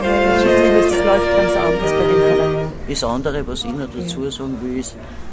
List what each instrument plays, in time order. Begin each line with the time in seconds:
0.00 cello A3, viola F4, violin C5 F5
0.45 violin D#5
0.89 cello A#3, violin A#4 D5
1.78 cello D#3, viola G4, violin D#5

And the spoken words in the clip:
Ja, ja, natürlich, es läuft ganz anders bei den Vereinen. Das andere, was ich noch dazu sagen will, ist,